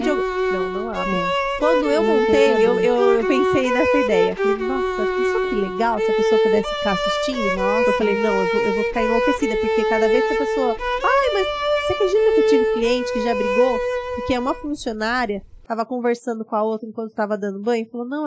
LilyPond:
\new Staff \with { instrumentName = "violin" } { \time 4/4 \tempo 4 = 131 fis'2 cis''4. b'8 | a'2~ a'8 g'8 fis'4 | b'4 a'8 g'8 fis'2~ | fis'4 a'4. d''4. |
cis''8 b'4 ais'2 b'8~ | b'8 a'2. b'8 | cis''8 d''2 a'4. | b'1 | }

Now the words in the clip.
de algum... Não, não abre. É. Quando eu Não montei, eu, eu, eu pensei nessa ideia. Falei, nossa, pensou que legal se a pessoa pudesse ficar assistindo? Nossa. Eu falei, não, eu vou, eu vou ficar enlouquecida, porque cada vez que a pessoa. Ai, mas você acredita que eu tive cliente que já brigou? Porque é uma funcionária tava conversando com a outra enquanto estava dando banho, falou, não,